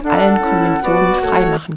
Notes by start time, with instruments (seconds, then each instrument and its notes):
0.00 clarinet D4, bassoon D4, oboe A4, flute F#5
0.38 bassoon C#4, clarinet E4
0.81 bassoon B3, clarinet F#4, oboe D5
1.21 bassoon A3, oboe C#5